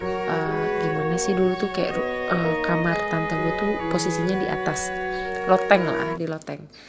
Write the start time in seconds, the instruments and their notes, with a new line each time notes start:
0.00 tuba F#3, saxophone F#4, viola A#4, trumpet C#5
0.46 tuba G#3, viola B4
0.94 tuba A#3, viola C#5
1.43 tuba F#3
1.88 tuba B3, trumpet D#5
2.39 tuba A#3, saxophone D#4
2.85 tuba G#3, saxophone G#4, viola B4
3.35 tuba F#3
3.79 tuba E3, trumpet C#5
4.28 tuba F#3, saxophone F#4
5.23 viola A#4
5.69 saxophone E4